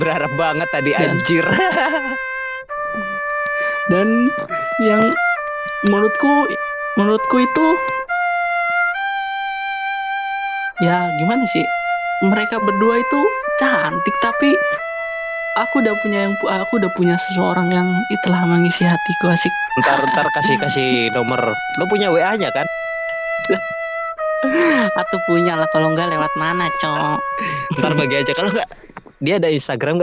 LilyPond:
\new Staff \with { instrumentName = "trumpet" } { \time 4/4 \tempo 4 = 67 c''2. d''4~ | d''4 e''8. f''16 d''2 | c''4 f''4 g''2 | f''2 c''4 d''8 cis''8 |
d''8 e''2~ e''8 fis''4~ | fis''4 gis''4 a''4 fis''4~ | fis''4 e''2 dis''4 | e''8 dis''8 cis''2 b'4 | }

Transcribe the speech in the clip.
berharap banget tadi Dan- anjir Dan yang menurutku menurutku itu ya gimana sih? Mereka berdua itu cantik tapi aku udah punya yang aku udah punya seseorang yang telah mengisi hatiku asik. ntar ntar kasih kasih nomor lo punya WA nya kan Atau punya lah kalau nggak lewat mana, Cok? ntar bagi aja kalau nggak dia ada Instagram